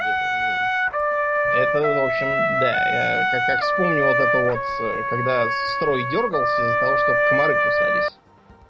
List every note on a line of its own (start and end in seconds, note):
0.00 0.90 F#5
0.92 1.82 D5
1.82 2.72 E5
2.72 3.61 F#5
3.61 4.51 D5
4.53 6.32 C#5
6.32 8.08 D5